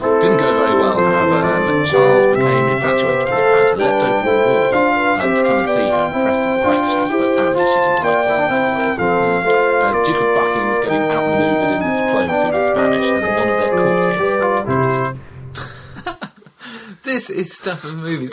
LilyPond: <<
  \new Staff \with { instrumentName = "trumpet" } { \time 4/4 \tempo 4 = 127 a'2 c''4 d''4~ | d''4 e''2 f''4 | g''2 f''4 e''8 f''8 | g''1 |
a''4 g''2 f''4~ | f''4 d''2 g''4~ | g''4 gis''4 g''8 f''8 dis''4~ | dis''4 d''2 c''4 | }
  \new Staff \with { instrumentName = "horn" } { \time 4/4 e'2 a'2 | g'2 c''2 | b'4 c''4. b'8 c''4 | d''4 c''4. b'8 c''4~ |
c''4 d''4 c''8 ais'8 a'4 | c''4 ais'2.~ | ais'4 c''4 d''4. b'8 | c''2 b'4 g'4 | }
  \new Staff \with { instrumentName = "trombone" } { \time 4/4 c'1 | b4 c'4 g'4 a'4 | d'4 e'4 f'4 g'4~ | g'8 f'8 e'4 f'4 g'4 |
f'4. e'16 d'16 e'4 c'4 | f'2. dis'4~ | dis'2 d'8 g'4. | gis'2 g'8 f'8 e'4 | }
  \new Staff \with { instrumentName = "tuba" } { \time 4/4 a4. g8 f8 e8 f8 d8 | g4 c4 c'8 b8 a4 | g4 a4 d'4 c'4 | b4 c'4 d'4 e'4 |
f'4 ais4 c'4 f4 | a4 ais2 dis4 | dis'8 d'8 c'4 b4 c'4 | gis4 f4 g4 c4 | }
>>